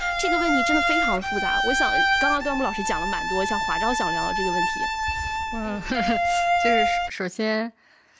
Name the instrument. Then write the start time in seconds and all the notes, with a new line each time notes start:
violin
0.00 F5
1.21 G5
2.39 A5
5.94 F5